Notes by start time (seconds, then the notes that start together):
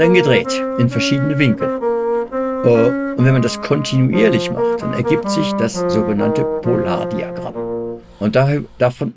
0.00 A#3
0.43 C4
0.89 C#4
1.59 C4
1.80 A#3
2.30 C4
2.71 C#4
3.16 G#3
4.12 F3
4.55 A#3
4.79 G#3
5.03 A#3
5.23 G3
5.73 F3
6.16 D#3
6.63 F3
7.52 A#2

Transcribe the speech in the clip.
dann gedreht in verschiedene Winkel. Äh, und wenn man das kontinuierlich macht, dann ergibt sich das sogenannte Polardiagramm. Und daher, davon,